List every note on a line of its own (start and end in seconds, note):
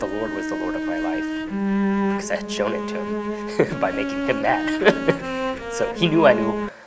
0.00 1.48 D#4
1.49 2.21 G3
2.21 3.69 G#3
3.71 4.44 C#4
4.44 4.81 D#4
4.83 5.20 C#4
5.20 5.57 C4
5.57 5.94 A#3
5.95 6.69 G#3